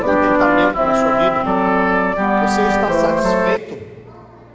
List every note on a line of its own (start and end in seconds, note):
0.00 0.71 B3
0.00 0.74 D4
0.00 0.37 G4
0.00 0.71 D5
0.37 0.73 F4
0.73 2.15 C4
0.73 1.45 C4
0.73 1.43 E4
0.73 1.45 E5
1.45 2.16 F#3
1.45 2.16 A4
1.45 2.86 D5
2.16 2.87 G3
2.16 2.86 B3
2.16 3.22 G4
2.86 3.22 E3
2.86 3.57 A3
2.86 3.57 C5
3.22 3.57 F#3
3.22 3.57 A4